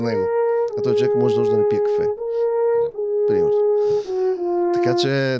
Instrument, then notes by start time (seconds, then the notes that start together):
horn
0.00 A#4
0.70 G#4
2.17 A#4
2.94 G#4
4.04 F#4
4.36 F4